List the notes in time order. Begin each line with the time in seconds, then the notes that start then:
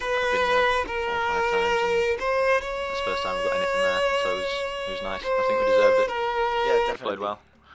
0.00 B4
0.87 A#4
2.19 C5
2.61 C#5
5.23 C5
6.08 A#4